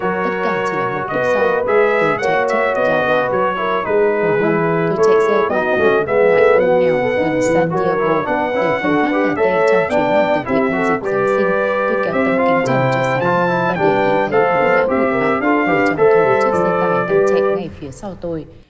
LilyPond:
<<
  \new Staff \with { instrumentName = "trumpet" } { \time 4/4 \tempo 4 = 109 cis''2 dis''4 e''4 | fis''8 e''8 dis''4 cis''4 b'4~ | b'4 cis''4 dis''4 e''4 | fis''2 cis''4 fis''4~ |
fis''4 e''4 g''4 e''4 | d''2 e''8 f''8 g''4 | a''4 g''4 f''4 e''4 | f''4 e''4 d''2 | }
  \new Staff \with { instrumentName = "horn" } { \time 4/4 ais'2 b'2 | cis''4. b'4 ais'8 gis'4~ | gis'4 a'8 gis'8 fis'4 gis'4 | fis'8. a'16 b'4 ais'4 b'4 |
a'8 b'8 cis''4 d''4 g'8 a'8 | b'2 c''2~ | c''4 b'4 c''4. ais'8 | a'8 b'8 c''2 b'4 | }
  \new Staff \with { instrumentName = "trombone" } { \time 4/4 fis'2. gis'4 | fis'2~ fis'8 e'8 dis'4 | e'2 dis'8 cis'8 b4~ | b2 fis'8 e'8 d'8 e'8 |
fis'8 g'8 a'4 d'4 e'8 fis'8 | g'2~ g'8 f'8 e'4 | f'8 e'8 d'4 a'4 g'4 | f'8 g'8 a'2 g'4 | }
  \new Staff \with { instrumentName = "tuba" } { \time 4/4 fis2 b8 ais8 gis4 | ais4 b4 fis4 gis4 | e4 a4 b8 a8 gis8 a8 | b4 dis'8 e8 fis4 b8 cis'8 |
d'4 a4 b4 c'4 | g2 c'4 c4 | f4 g4 a8 b8 c'4 | d'4 a8 g8 f4 g4 | }
>>